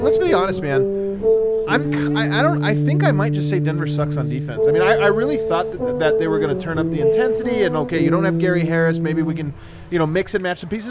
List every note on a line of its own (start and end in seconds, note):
0.00 0.24 A3
0.26 0.48 G3
0.48 0.71 F#3
0.71 1.19 G3
1.22 1.67 A3
1.67 4.55 D3
4.55 5.75 A3
5.79 6.02 B3
6.02 6.24 A3
6.24 6.48 G#3
6.48 6.72 F#3
6.74 6.98 E3
6.98 7.43 A3
7.43 7.91 B3
7.94 9.38 E3